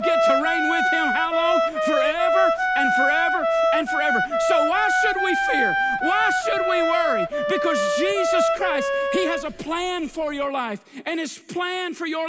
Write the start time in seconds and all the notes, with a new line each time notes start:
0.00 E5
0.42 F#5
1.29 E5
1.72 D#5
2.16 E5
2.57 F#5
3.40 E5
3.85 F#5
4.29 E5
4.72 F#5
5.14 G5
5.99 F#5
6.42 E5
7.31 D5
8.14 E5
8.59 C#5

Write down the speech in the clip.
get to reign with him how long? Forever and forever and forever. So why should we fear? Why should we worry? Because Jesus Christ, he has a plan for your life, and his plan for your